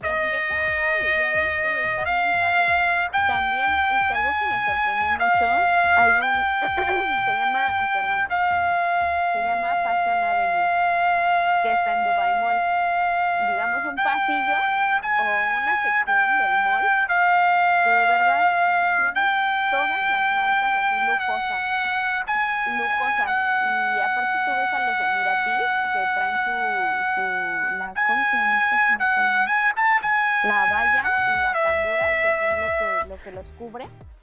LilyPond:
\new Staff \with { instrumentName = "trumpet" } { \time 4/4 \tempo 4 = 58 dis''2 f''4 g''4 | gis''4 f''4 g''2 | f''1~ | f''4. g''4 gis''4 g''8~ |
g''8 f''2 g''4.~ | g''8 fis''4 gis''4 fis''4.~ | fis''2. gis''4 | fis''8 gis''16 a''16 gis''4 fis''8 e''4. | }